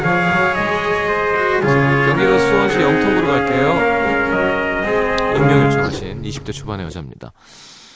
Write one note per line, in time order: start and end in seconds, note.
0.00 0.29 F3
0.00 1.34 G#4
0.00 1.08 C#5
0.00 0.54 F5
0.31 0.58 F#3
0.54 1.62 G#3
0.54 1.61 D#5
1.08 1.61 C5
1.35 1.62 F#4
1.61 2.14 C#3
1.61 2.15 F4
1.61 2.15 G#4
1.61 2.17 C#5
2.14 2.68 A#3
2.14 2.69 C#4
2.14 2.68 A#4
2.14 3.24 F#5
2.68 3.23 C4
2.68 3.24 D#4
2.68 3.75 G#4
3.23 3.46 C#4
3.23 4.83 C#4
3.23 4.31 F5
3.46 3.73 C4
3.76 4.03 A#3
3.76 4.85 A#4
4.04 4.31 G#3
4.31 4.82 F#3
4.31 5.38 D#5
4.82 5.35 G#3
4.82 5.37 C4
4.82 5.92 G#4
5.37 5.91 C#3
5.37 5.91 G#3
5.37 5.93 F5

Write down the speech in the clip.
자, 경기도 수원시 영통구로 갈게요. 익명 요청하신 20대 초반의 여자입니다.